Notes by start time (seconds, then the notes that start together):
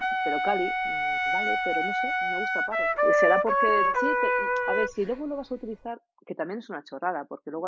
0.00 F#5
2.71 E5
2.97 D5
3.47 C#5
3.94 B4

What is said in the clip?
pero Cali, mm, vale, pero no sé, me gusta Parrot. Será porque sí, pero, a ver, si luego lo vas a utilizar, que también es una chorrada, porque luego